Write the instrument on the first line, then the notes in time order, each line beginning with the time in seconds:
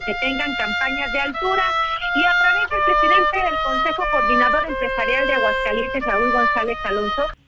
oboe
0.00 F5
1.33 E5
2.00 F5
2.70 D5
3.34 D#5
3.99 D5
4.67 C5
6.00 D5
6.66 D#5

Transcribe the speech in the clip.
se tengan campañas de altura. Y a través del presidente del Consejo Coordinador Empresarial de Aguascalientes, Raúl González Alonso,